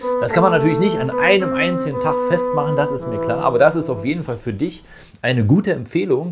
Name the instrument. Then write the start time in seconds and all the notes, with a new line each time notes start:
bassoon
0.00 B3
0.28 A3
1.09 B3
1.39 C4
1.90 B3
2.98 E3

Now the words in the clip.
Das kann man natürlich nicht an einem einzigen Tag festmachen, das ist mir klar, aber das ist auf jeden Fall für dich eine gute Empfehlung,